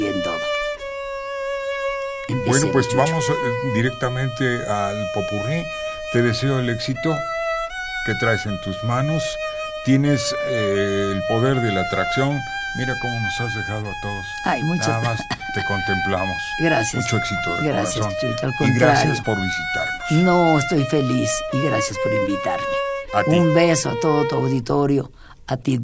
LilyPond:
\new Staff \with { instrumentName = "violin" } { \time 4/4 \tempo 4 = 78 d''4 cis''2 b'4~ | b'4 dis''2.~ | dis''4 e''4 fis''4 dis''4~ | dis''4 d''4 dis''4 f''4 |
g''2 gis''2 | g''4 gis''4 f''4 dis''4 | gis''4 fis''4 f''4 dis''4 | cis''8 c''8 cis''4 c''4 ais'4 | }